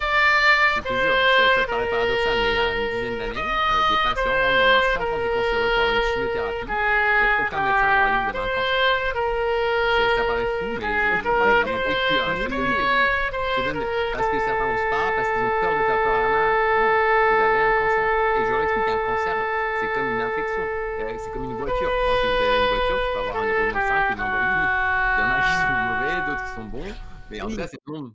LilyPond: \new Staff \with { instrumentName = "oboe" } { \time 4/4 \tempo 4 = 72 d''4 c''4 ais'2 | dis''4 c''4 ais'2 | gis'4 g'4 c''4 ais'4~ | ais'4 gis'8 ais'8 c''4 cis''4 |
c''8 ais'8 a'2.~ | a'1~ | a'2 b'2 | a'8 g'8 fis'2. | }